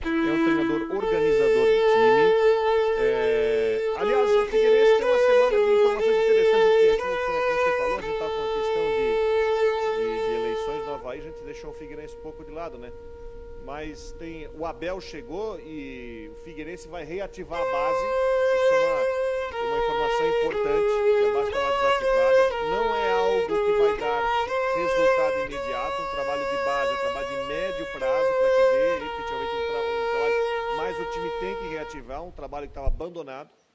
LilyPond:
\new Staff \with { instrumentName = "violin" } { \time 4/4 \tempo 4 = 60 e'4 a'2. | gis'8 a'8 b'8 gis'8 a'4 b'4 | a'2. ais'4~ | ais'1~ |
ais'4. c''2 ais'8~ | ais'8 gis'4 cis''8 c''8 ais'4 gis'8 | ais'8 c''4 cis''2~ cis''8 | c''4 ais'2. | }